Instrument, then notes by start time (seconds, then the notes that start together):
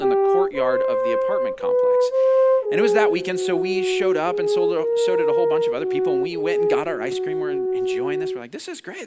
horn
0.00 G4
0.53 C5
1.60 B4
2.10 C5
2.62 G#4
3.17 F#4
4.25 G#4
4.74 A#4
5.77 F#4
6.31 G#4
6.85 F#4